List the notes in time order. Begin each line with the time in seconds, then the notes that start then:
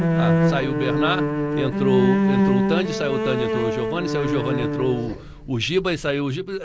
0.00 E3
0.60 D3
1.71 G3
2.84 A3
3.95 D3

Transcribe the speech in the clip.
Ah, saiu o Bernard, entrou, entrou o Tandy, saiu o Tandy, entrou o Giovanni, saiu o Giovanni, entrou o, o Giba e saiu o Giba.